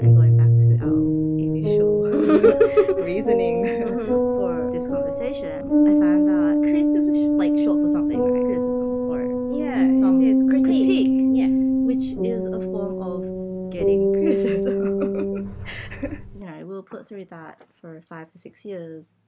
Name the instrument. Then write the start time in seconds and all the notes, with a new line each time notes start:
tuba
0.00 A#2
0.82 D#3
1.62 G#3
2.44 C#4
3.25 A#3
4.07 B3
4.88 C#4
5.69 D4
8.13 B3
9.74 C4
12.16 F#3
13.79 G3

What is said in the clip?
and going back to our initial Mhm. reasoning Mhm. for this conversation, I found that crit is sh- like short for something, right? Criticism or yeah Some it is critique. critique. yeah which is a form of getting criticism. you know, we'll put through that for five to six years.